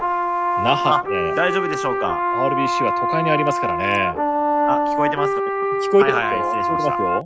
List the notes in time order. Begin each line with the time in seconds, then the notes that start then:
0.00 F4
1.04 G4
2.08 F4
4.16 D4
5.16 G4
6.20 F4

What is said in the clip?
那覇ね。大丈夫でしょうか？RBC は都会にありますからね。あ、聞こえてますか？聞こえてますよ。はいはい失礼しました。